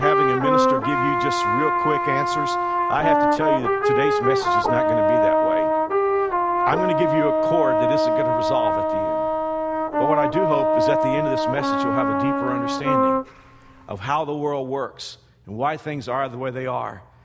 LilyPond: \new Staff \with { instrumentName = "trombone" } { \time 4/4 \tempo 4 = 145 g'4 c'4 f'2~ | f'2.~ f'16 d'8.~ | d'16 dis'8 g'8 gis'4 g'8 f'8 dis'8.~ | dis'2~ dis'16 g'4 f'8.~ |
f'16 dis'2.~ dis'8.~ | dis'1 | d'4 dis'2. | cis'2. c'4 | }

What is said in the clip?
having a minister give you just real quick answers, I have to tell you that today's message is not going to be that way. I'm going to give you a chord that isn't going to resolve at the end. But what I do hope is at the end of this message, you'll have a deeper understanding of how the world works and why things are the way they are